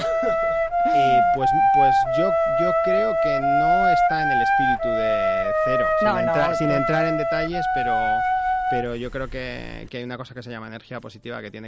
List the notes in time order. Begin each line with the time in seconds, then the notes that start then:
0.00 E5
0.69 F5
1.39 G5
2.05 E5
3.40 F5
4.08 G5
4.78 E5
5.44 D#5
6.13 E5
7.51 F#5